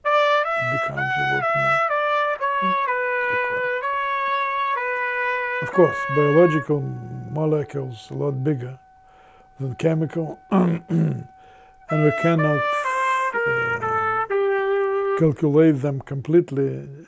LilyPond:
\new Staff \with { instrumentName = "trumpet" } { \time 4/4 \tempo 4 = 126 d''4 e''4 fis''4 e''4 | d''4 cis''4 b'2 | cis''2 b'2 | cis''2 fis''2~ |
fis''1~ | fis''1~ | fis''4 e''4 d''4 c''4 | ais'4 a'4 g'2 | }